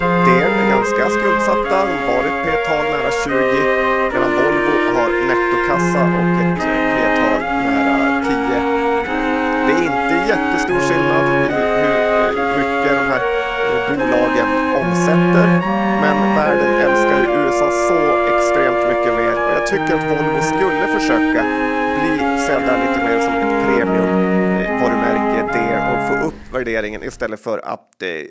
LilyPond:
<<
  \new Staff \with { instrumentName = "trumpet" } { \time 4/4 \tempo 4 = 73 f''4 c''4 f''2 | dis''4 d''4 c''2 | dis''4 f''4 fis''2 | f''8 fis''8 gis''4 fis''4 f''4 |
fis''4 gis''2 ais''4 | gis''8 g''8 f''2~ f''8 gis''8 | g''2 gis''4 f''4~ | f''4 dis''2 f''4 | }
  \new Staff \with { instrumentName = "flute" } { \time 4/4 c''8 ais'8 c''4 cis''2 | c''4 ais'2 gis'4~ | gis'2 ais'4 gis'4~ | gis'4 cis''4 dis''4 cis''4~ |
cis''4 c''4 cis''2 | c''4 d''2. | ais'2 gis'2 | ais'2 gis'2 | }
  \new Staff \with { instrumentName = "clarinet" } { \time 4/4 gis'2. ais'4 | g'4 f'2. | dis'4 cis'2 dis'4 | cis'8 dis'8 f'4 gis'2 |
ais'4 dis'4 f'4 ais4 | f'1 | dis'2. cis'4~ | cis'2 c'4 gis4 | }
  \new Staff \with { instrumentName = "cello" } { \time 4/4 f8 g8 gis4 cis'4 ais4 | c'4 d'8 dis'8 f'4 f4 | c'4 cis'4 ais4 c'4 | cis'4 cis4 c'4 cis'4 |
ais4 c'4 f4 g4 | gis4 ais2. | dis4 dis'4 c'4 cis'8 c'8 | ais8 gis8 fis4 gis4 cis4 | }
>>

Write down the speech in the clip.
Deere är ganska skuldsatta. De har ett P-tal nära 20 medan Volvo har nettokassa och ett eh, P-tal nära 10. Eh, det är inte jättestor skillnad i hur eh, mycket de här bolagen omsätter. Men världen älskar ju USA så extremt mycket mer och jag tycker att Volvo skulle försöka bli sedda lite mer som ett premium eh, Deere och få upp värderingen istället för att eh,